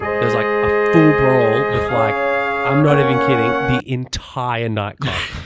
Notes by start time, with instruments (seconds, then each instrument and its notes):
0.00 tuba G#3, trombone G#4, horn C5, trumpet D#5
1.88 tuba C#4, horn C#5, trumpet F5
2.86 tuba A#3, trombone C#4, trumpet F#5